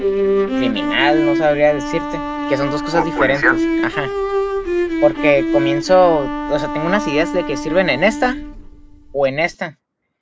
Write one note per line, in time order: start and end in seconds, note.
0.00 0.48 G3
0.48 0.72 C4
0.75 0.97 D4
0.97 1.46 E4
1.47 3.41 D4
3.41 3.90 E4
3.91 4.65 G4
4.65 4.89 F4
4.89 5.14 E4
5.16 5.35 D4
5.35 5.84 E4
5.84 8.53 D4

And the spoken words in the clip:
criminal, no sabría decirte, que son dos cosas policial. diferentes. Ajá. Porque comienzo, o sea, tengo unas ideas de que sirven en esta o en esta.